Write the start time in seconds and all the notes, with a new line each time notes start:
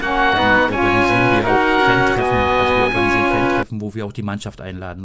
0.00 A#3 C#4 F#4 F#5
0.35 B3 D#4
0.69 C#4 F4 C#5 G#5
1.08 B4
1.42 D#4 F#4 A#4 F#5
1.80 C#4
2.17 B3 D#5 G#5
2.90 C#4 F4 C#5
3.29 B4